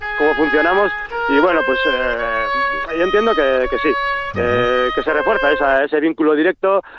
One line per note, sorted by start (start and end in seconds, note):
0.00 1.09 G#4
1.10 1.47 A#4
1.47 2.17 C5
2.17 2.87 C#5
2.87 3.59 D#5
3.62 4.34 C#5
4.34 5.06 D#5
5.06 5.77 C5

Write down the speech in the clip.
cómo funcionamos. Y bueno, pues eh, yo entiendo que, que sí, que, que, se refuerza esa, ese vínculo directo.